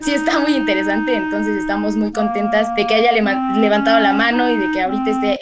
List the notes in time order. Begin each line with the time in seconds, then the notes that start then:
0.00 D#4
2.13 A#3
3.21 C4
3.72 C#4
4.29 D#4
4.85 C4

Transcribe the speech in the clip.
sí está muy interesante, entonces estamos muy contentas de que haya levantado la mano y de que ahorita esté